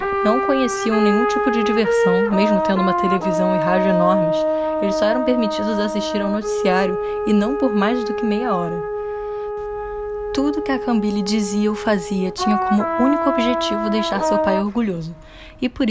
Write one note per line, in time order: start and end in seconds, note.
0.00 0.91 G4
0.91 1.82 G#4
1.83 2.29 A#4
2.31 2.76 D#4
2.76 3.20 F4
3.20 6.40 D#4
6.40 12.36 G#4
12.37 12.79 F#4
12.79 14.16 E4
14.19 14.64 D#4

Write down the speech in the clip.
não conheciam nenhum tipo de diversão, mesmo tendo uma televisão e rádio enormes. Eles só eram permitidos assistir ao noticiário e não por mais do que meia hora. Tudo que a Cambile dizia ou fazia tinha como único objetivo deixar seu pai orgulhoso, e por